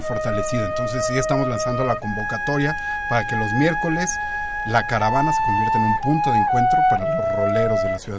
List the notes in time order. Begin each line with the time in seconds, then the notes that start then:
0.00 D#5
2.01 G#5
4.98 A5
6.00 G#5
6.47 F#5
6.98 E5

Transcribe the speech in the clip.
fortalecida. Entonces, sí estamos lanzando la convocatoria para que los miércoles la caravana se convierta en un punto de encuentro para los roleros de la Ciudad